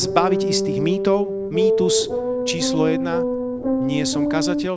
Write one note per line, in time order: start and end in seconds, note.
0.00 1.52 G3
1.52 2.04 A3
2.08 2.58 B3
2.58 3.09 C4
3.09 3.61 B3
3.63 4.12 C4
4.12 4.64 D4